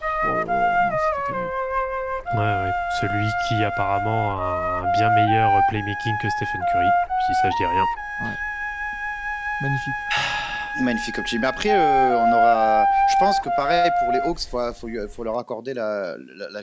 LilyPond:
\new Staff \with { instrumentName = "flute" } { \time 4/4 \tempo 4 = 134 dis''4 f''4 dis''8 cis''8 c''4~ | c''4 f''2.~ | f''4.~ f''16 dis''4 f''4 g''16~ | g''8. gis''2 f''4 fis''16~ |
fis''8. ais''4 gis''2~ gis''16~ | gis''1~ | gis''2 g''4 f''4 | g''2 f''2 | }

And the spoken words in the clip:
oh là là, non c'était terrible Ouais, ouais. Celui qui apparemment a un bien meilleur playmaking que Stephen Curry. Je dis ça, je dis rien. magnifique Magnifique comme. Mais après, euh, on aura. Je pense que pareil pour les Hawks, faut, faut, faut leur accorder la, la, la